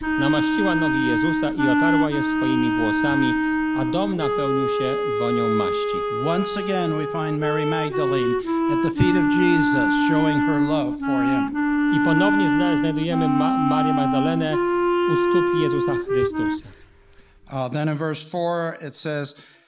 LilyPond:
\new Staff \with { instrumentName = "clarinet" } { \time 4/4 \tempo 4 = 116 dis'2. d'4 | dis'1 | gis'1~ | gis'2~ gis'16 a'4 fis'8.~ |
fis'16 e'4 d'2~ d'8.~ | d'4~ d'16 cis'4 d'4.~ d'16~ | d'4~ d'16 c'2~ c'8. | f'2. g'8 dis'8 | }